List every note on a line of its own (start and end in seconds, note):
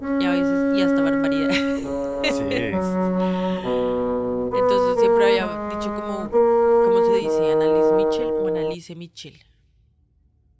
0.00 1.79 C#4
1.82 2.71 C#3
2.71 3.60 F#3
3.61 4.50 B2
4.50 4.95 B3
4.95 5.39 A#3
5.39 6.28 G#3
6.31 7.21 A#3
7.21 8.75 D#3